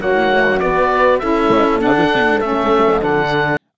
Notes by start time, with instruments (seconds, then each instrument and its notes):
0.00 cello A#3, saxophone F#4, horn C#5, oboe F#5
0.59 cello B3, horn B4, oboe D5
1.19 cello C#4, saxophone E4, horn A4, oboe E5
1.79 saxophone D4, cello D4, oboe F#5
2.40 cello A3, saxophone C#4, oboe E5
2.99 cello D3, saxophone D4, oboe F#5